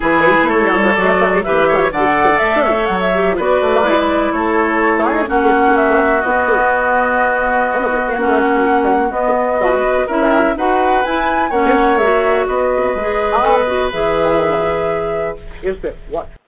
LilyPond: <<
  \new Staff \with { instrumentName = "flute" } { \time 4/4 \tempo 4 = 125 b'4 cis''4 d''4 e''4 | fis''4 e''4 fis''16 e''8. d''4~ | d''4 cis''2 fis''4 | e''4 dis''2.~ |
dis''4 fis''2 dis''4~ | dis''4 e''4 fis''4 gis''4 | fis''4 e''4 dis''2~ | dis''4 e''2. | }
  \new Staff \with { instrumentName = "oboe" } { \time 4/4 gis'4 a'2 b'8 cis''8 | d''4. cis''4. b'4~ | b'4 a'4. gis'8 fis'4~ | fis'1~ |
fis'1 | b'4 ais'4 b'2 | cis''2 b'2~ | b'1 | }
  \new Staff \with { instrumentName = "clarinet" } { \time 4/4 e'2 fis'4 g'4 | a'2~ a'8 g'8 fis'4 | e'2. cis'4~ | cis'4 b2.~ |
b4 cis'2 b4 | fis'4 e'4 fis'4 e'4 | cis'4 fis'2 gis'4 | a'8 fis'8 gis'2. | }
  \new Staff \with { instrumentName = "bassoon" } { \time 4/4 e4 a8 g8 fis4 e4 | d4 a4 fis4 b8 a8 | gis4 a2 ais4~ | ais4 b2.~ |
b4 ais2 b4~ | b4 cis'4 dis'4 e'4 | ais2 b4 gis4 | b4 e2. | }
>>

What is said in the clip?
Aging Younger Anti-Aging Clinic is consumed with science. Science is the quest for truth. One of the interesting things that science has found, this should have been obvious all along, is that what